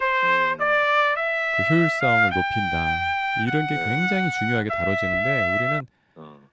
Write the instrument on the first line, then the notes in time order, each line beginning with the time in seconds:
trumpet
0.00 C5
0.59 D5
1.16 E5
2.00 F5
2.30 G5
3.46 F#5
4.68 E5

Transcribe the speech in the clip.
음. 그 효율성을 높인다. 이런 게 네. 굉장히 중요하게 다뤄지는데 우리는 어.